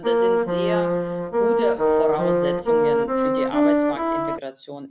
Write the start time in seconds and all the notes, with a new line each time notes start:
0.03 A#3
0.45 F3
1.31 A#3
1.77 D#3
2.17 F3
2.65 A#3
3.07 C4
3.52 D4
3.95 E4